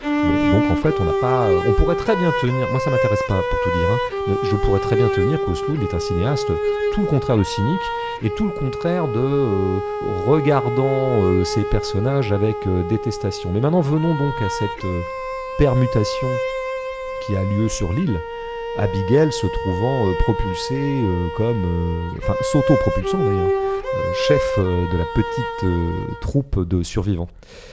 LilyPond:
\new Staff \with { instrumentName = "violin" } { \time 4/4 \tempo 4 = 73 d'4 g'4. b'8 c''4 | b'4 g'2 gis'4~ | gis'4 ais'4 gis'2~ | gis'1~ |
gis'4 ais'4 c''2~ | c''2 ais'2~ | ais'2. c''4 | g'4 c''4 ais'2 | }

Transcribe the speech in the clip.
Bon, donc en fait, on n'a pas. On pourrait très bien tenir. Moi, ça m'intéresse pas pour tout dire, hein, mais je pourrais très bien tenir qu'Oslound est un cinéaste tout le contraire de cynique et tout le contraire de euh, regardant euh, ses personnages avec euh, détestation. Mais maintenant, venons donc à cette permutation qui a lieu sur l'île. Abigail se trouvant euh, propulsée euh, comme, euh, enfin s'auto-propulsant d'ailleurs, chef de la petite troupe de survivants.